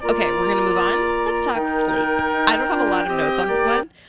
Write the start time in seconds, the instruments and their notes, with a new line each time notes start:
0.00 bassoon A#3, clarinet F4, oboe D5, flute A#5
1.53 bassoon D#3, clarinet D#4, oboe A#4, flute G5
2.32 bassoon D#4
2.70 bassoon D4, clarinet F4
3.05 bassoon C4, clarinet G4, oboe D#5
3.47 bassoon A#3, oboe D5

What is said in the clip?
okay, we're gonna move on. Let's talk sleep. I don't have a lot of notes on this one.